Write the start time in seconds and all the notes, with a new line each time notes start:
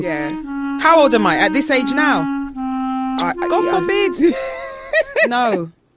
0.00 D#4
0.42 C#4
0.88 D#4
1.67 C#4
2.52 C4
3.33 F4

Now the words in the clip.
yeah. How old am I at this age now? I, I- God yeah, forbid. no,